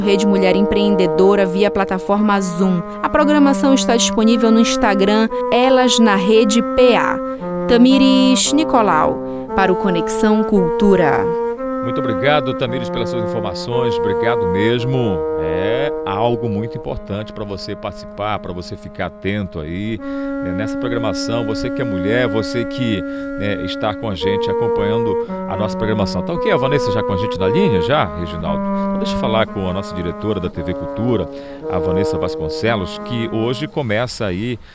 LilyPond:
\new Staff \with { instrumentName = "bassoon" } { \time 4/4 \tempo 4 = 57 dis2 gis4 g4 | c'4 b4 c'4 f8 g8 | c4 a4 ais4 c'4 | f4 ais4 dis2 |
gis2. cis'4~ | cis'2. ais4 | fis4 b4 ais8 gis8 g4 | gis4 cis4 dis4 gis4 | }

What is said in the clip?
Rede Mulher Empreendedora via plataforma Zoom. A programação está disponível no Instagram Elas na Rede P PA. Tamires Nicolau, para o Conexão Cultura. Muito obrigado, Tamires, pelas suas informações. Obrigado mesmo. É algo muito importante para você participar, para você ficar atento aí né, nessa programação. Você que é mulher, você que né, está com a gente acompanhando a nossa programação. Tá ok? A Vanessa já com a gente na linha, já, Reginaldo? Então deixa eu falar com a nossa diretora da TV Cultura, a Vanessa Vasconcelos, que hoje começa aí